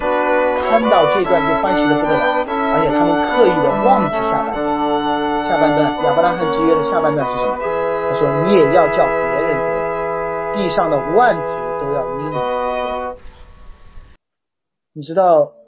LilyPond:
<<
  \new Staff \with { instrumentName = "violin" } { \time 4/4 \tempo 4 = 146 b'4. cis''8 d''4 e''4 | fis''4 g''4 e''4 fis''4~ | fis''4 e''2 fis''4~ | fis''1~ |
fis''4. dis''4 e''4.~ | e''1~ | e''1~ | e''2 dis''2 | }
  \new Staff \with { instrumentName = "saxophone" } { \time 4/4 fis'2 b'4 a'4~ | a'4 b'4 a'2 | b'2 a'2~ | a'2~ a'8 b'4 cis''8~ |
cis''4. b'2~ b'8~ | b'1~ | b'1~ | b'1 | }
  \new Staff \with { instrumentName = "trombone" } { \time 4/4 d'4. e'8 fis'4 e'4 | d'2 e'4 d'4~ | d'2 cis'4 d'4~ | d'2.~ d'8 cis'8~ |
cis'4. fis'4 gis'4.~ | gis'1~ | gis'1~ | gis'2 fis'2 | }
  \new Staff \with { instrumentName = "bassoon" } { \time 4/4 b2. cis'4 | d'4 b4 cis'4 d'4 | b4 g4 a4 d4~ | d4. d'4 b4 ais8~ |
ais4. b4 e4.~ | e1~ | e1~ | e2 b2 | }
>>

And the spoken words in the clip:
看到这段就欢喜的不得了，而且他们刻意的忘记下半段。下半段亚伯拉罕之约的下半段是什么？他说：“你也要叫别人得福，地上的万族都要因你得福。”你知道